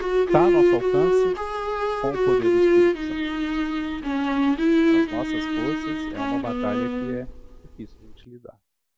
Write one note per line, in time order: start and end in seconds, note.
0.00 0.27 F#4
0.27 0.79 F4
0.79 1.33 F#4
1.36 2.14 G#4
2.14 2.41 F#4
2.42 2.94 F4
2.94 4.01 D#4
4.03 4.57 C#4
4.57 5.07 E4
5.07 6.14 D#4
6.16 6.42 C#4
6.44 7.25 B3